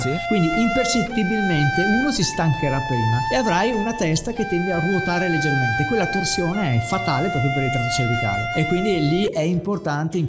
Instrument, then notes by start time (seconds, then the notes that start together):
violin
0.00 F5
1.09 G5
2.20 A5
4.35 G5
6.54 F5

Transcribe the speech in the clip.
Sì. Quindi impercettibilmente uno si stancherà prima e avrai una testa che tende a ruotare leggermente. Quella torsione è fatale proprio per il tratto cervicale e quindi lì è importante in